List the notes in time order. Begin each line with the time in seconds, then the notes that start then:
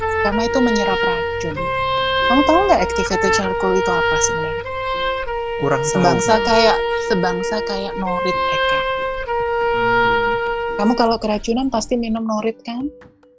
0.00 A4
0.31 A#4
1.55 C5
2.78 A#4
3.11 A4
3.42 A#4
4.64 C5
5.26 A#4
8.05 C5
9.26 A#4